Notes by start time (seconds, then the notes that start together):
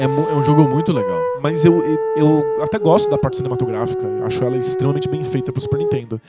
0.00 A4
0.92 B4
1.43 A4
2.77 G#4
3.26 F#4
5.59 G#4